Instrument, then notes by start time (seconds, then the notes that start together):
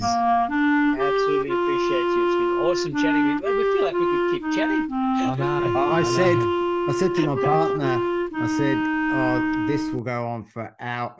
clarinet
0.01 A#3
0.48 D4
0.96 G4
1.47 F4
2.91 D4
3.41 G4
3.90 F4
4.39 D#4
4.87 C4
5.38 F4
7.32 G4
7.80 F4
8.30 D#4